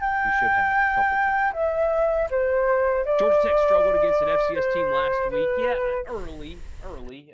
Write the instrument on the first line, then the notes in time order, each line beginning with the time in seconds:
flute
0.00 G5
1.52 E5
2.30 C5
3.04 D5
4.55 C5
5.30 B4